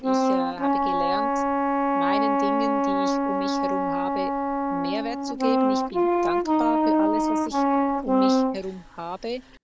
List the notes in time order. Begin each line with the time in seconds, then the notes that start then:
0.00 C4
0.54 C#4
5.36 C4
5.90 F4
6.43 D#4
7.48 C#4
8.04 C4